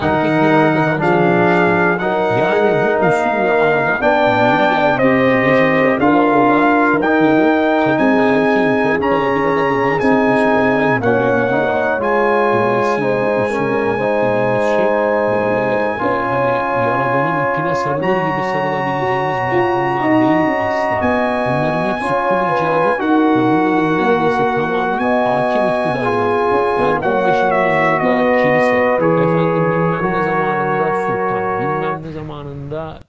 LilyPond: <<
  \new Staff \with { instrumentName = "trumpet" } { \time 4/4 \tempo 4 = 60 fis''4 f''4 fis''4 f''4 | g''4 dis''4 f''4 g''4 | gis''4 ais''4 gis''4 fis''4 | gis''1~ |
gis''2 ais''2~ | ais''4 gis''2 fis''4~ | fis''4 gis''2 fis''8 e''8 | dis''4 cis''2. | }
  \new Staff \with { instrumentName = "horn" } { \time 4/4 ais'4 gis'4 ais'2 | d''4 c''4 ais'2 | gis'2. cis''4~ | cis''4 c''8 ais'8 c''2 |
cis''1 | dis''2 cis''8 b'8 ais'4~ | ais'4 dis''4 gis'4 cis''4 | b'2 ais'2 | }
  \new Staff \with { instrumentName = "trombone" } { \time 4/4 dis'4 d'4 dis'2 | d'4 g'4 f'4 dis'4~ | dis'4 cis'4 dis'4 cis'8 dis'8 | f'4 dis'8 cis'8 dis'2 |
f'2 fis'2~ | fis'2 f'4 fis'4~ | fis'2 f'4 fis'4~ | fis'4 gis'4 fis'2 | }
  \new Staff \with { instrumentName = "tuba" } { \time 4/4 dis4 f4 fis8 gis8 ais4 | b4 c'4 d'4 dis'4 | c'4 cis'4 c'4 ais4 | gis1 |
cis'2 fis4 fis'8 f'8 | dis'8 cis'8 b4 cis'4 dis'4 | ais4 b4. cis'16 b16 ais4 | b4 e4 fis2 | }
>>